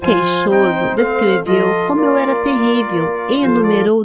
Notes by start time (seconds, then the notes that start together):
0.00 F3 F4 C5 G#5
0.49 C4 D#4 G5
0.96 A3 C4 F5
1.45 F3 F4 A4 D#5
1.92 A#3 A#4 D5
3.42 F3 A4 C5
3.63 D5